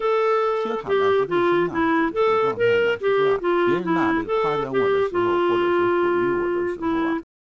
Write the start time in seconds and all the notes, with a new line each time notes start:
0.00 A4
0.86 G4
1.27 F4
1.70 E4
2.12 A4
2.56 A#4
3.00 G4
3.40 F4
3.82 E4
4.25 A4
4.71 G4
5.10 F4
6.78 E4